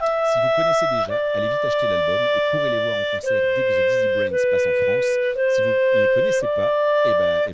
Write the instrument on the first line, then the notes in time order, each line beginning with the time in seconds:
clarinet
0.00 E5
1.08 D5
3.22 C5
4.31 B4
5.35 C5
6.41 D5